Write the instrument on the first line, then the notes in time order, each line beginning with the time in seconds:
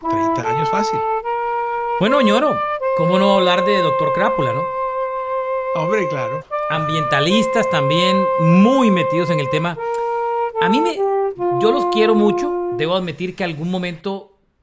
saxophone
0.01 E4
0.42 A4
1.22 A#4
2.04 C5
2.43 D5
2.79 C5
6.50 D5
7.28 C5
9.75 A#4
10.52 A4
10.92 G4
11.33 F4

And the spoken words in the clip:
30 años fácil. Bueno, ñoro, ¿cómo no hablar de Doctor Crápula, no? Hombre, claro ambientalistas también muy metidos en el tema. A mí me, yo los quiero mucho, debo admitir que algún momento